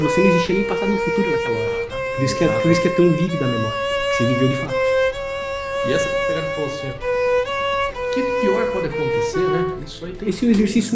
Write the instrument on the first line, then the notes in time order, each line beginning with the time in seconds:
violin
0.00 B4
0.48 A#4
1.90 C5
3.28 C#5
4.68 C5
5.12 C#5
7.01 B4
7.45 C#5
7.94 B4
8.90 A#4
9.32 F#4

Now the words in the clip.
você não existia nem passado nem futuro naquela hora. Ah, Por isso, que é, por isso que é tão vívida a memória. Que você viveu de fato. E essa pegada falou assim, ó, o que pior pode acontecer, né? Isso aí tem Esse é um exercício